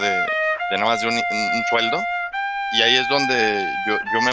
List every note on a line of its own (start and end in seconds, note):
0.00 0.27 F5
0.27 0.56 D#5
0.58 2.31 F5
2.32 4.05 G5
4.05 4.32 A5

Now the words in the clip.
de, de nada más de un sueldo, y ahí es donde yo, yo me